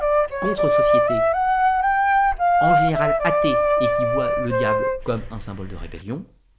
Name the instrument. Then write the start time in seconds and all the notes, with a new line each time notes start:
flute
0.00 D5
0.30 C#5
0.57 D5
1.07 E5
1.33 F#5
1.82 G5
2.38 F5
2.93 E5
3.19 D5
4.49 C5